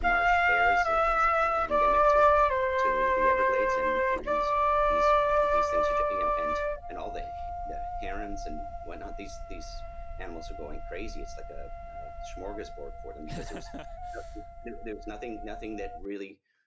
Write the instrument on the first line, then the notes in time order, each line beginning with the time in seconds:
flute
0.02 F5
0.83 E5
1.69 D5
2.49 C5
4.25 D5
6.76 F5